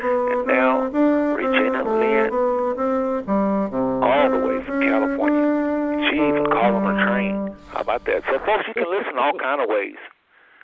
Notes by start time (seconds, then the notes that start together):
0.00 B3
0.44 C4
0.92 D4
1.40 C4
1.84 A3
2.29 B3
2.75 C4
3.26 G3
3.70 C3
4.15 C4
4.66 C#4
5.20 D4
6.16 D3
6.60 G3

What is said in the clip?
and now Regina Lynn, all the way from California. She even called on the train. How about that? So, folks, you can listen all kind of ways.